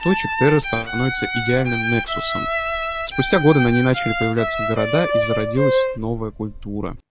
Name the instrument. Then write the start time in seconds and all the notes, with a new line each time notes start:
violin
0.00 A5
0.63 G5
0.86 F#5
1.64 G5
2.07 E5
3.10 G5
3.93 F5
4.37 E5
4.75 D5
5.56 C5